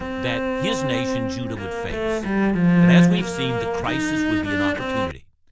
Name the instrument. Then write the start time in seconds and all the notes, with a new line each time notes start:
cello
0.00 C4
1.58 A#3
1.91 A3
2.24 G3
2.54 F3
3.21 A#3
3.85 D#4
4.44 D4
4.78 C4